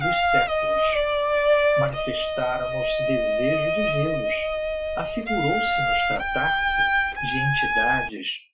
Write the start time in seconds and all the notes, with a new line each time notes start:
0.00 F5
0.47 D#5
0.94 D5
1.93 D#5
5.26 F5
6.19 G5
7.16 G#5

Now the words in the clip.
dos séculos. Manifestáramos desejo de vê-los. Afigurou-se-nos tratar-se de entidades